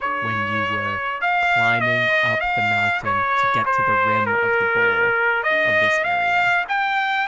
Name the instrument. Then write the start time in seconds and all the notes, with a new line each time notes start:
trumpet
0.01 C#5
1.21 F5
1.80 D#5
2.40 F5
3.04 C#5
3.65 C5
4.26 A#4
5.43 D#5
6.04 F5
6.68 G5